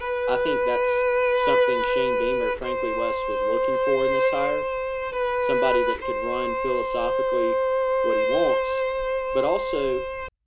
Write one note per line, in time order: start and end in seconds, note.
0.00 2.57 B4
2.63 5.12 C5
5.12 5.98 B4
6.00 10.29 C5